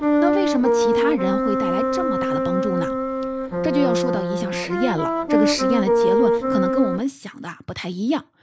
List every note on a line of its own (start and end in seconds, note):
0.00 0.58 D4
0.62 1.16 A#3
1.16 3.49 C4
3.51 4.67 F3
4.68 4.96 F4
4.96 5.25 E4
5.27 5.57 D4
5.57 5.84 C4
5.84 6.40 A#3
6.40 6.98 C4